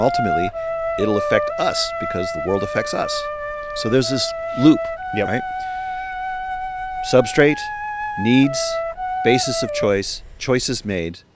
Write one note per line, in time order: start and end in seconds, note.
0.00 0.50 F5
0.52 0.99 E5
0.99 1.49 D5
1.49 2.47 E5
2.47 3.95 D5
4.01 4.96 E5
4.96 7.44 F#5
7.45 8.43 G#5
8.43 8.93 E5
8.95 9.43 F#5
9.43 9.66 E5
9.66 9.91 D5